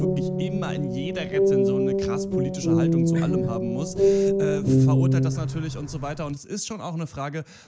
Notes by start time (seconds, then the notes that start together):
0.00 F#3
1.31 G3
2.30 F#3
2.63 E3
3.28 F#3
3.97 G3
4.65 C3